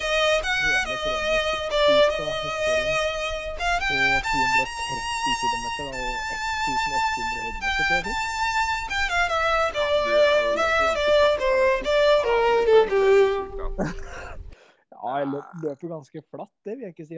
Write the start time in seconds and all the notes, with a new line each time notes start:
0.00 D#5
0.43 F#5
0.85 D#5
1.70 D5
2.09 D#5
3.59 F5
3.80 G5
4.23 A5
4.65 A#5
5.92 A5
7.60 G5
8.03 A5
8.89 G5
9.09 F5
9.28 E5
9.74 D5
10.56 E5
10.95 D5
11.39 C5
11.84 D5
12.23 A#4
12.65 A4
12.89 G4